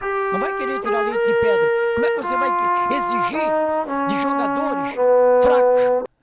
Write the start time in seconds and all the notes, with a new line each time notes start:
0.01 G4
0.85 G#4
1.12 A#4
2.22 F4
3.32 D#4
3.87 C#4
4.94 B3